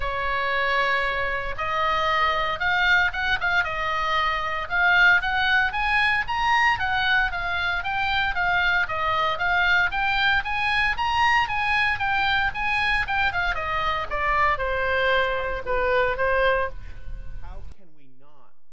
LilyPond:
\new Staff \with { instrumentName = "oboe" } { \time 4/4 \tempo 4 = 115 cis''2. dis''4~ | dis''4 f''4 fis''8 f''8 dis''4~ | dis''4 f''4 fis''4 gis''4 | ais''4 fis''4 f''4 g''4 |
f''4 dis''4 f''4 g''4 | gis''4 ais''4 gis''4 g''4 | gis''4 g''8 f''8 dis''4 d''4 | c''2 b'4 c''4 | }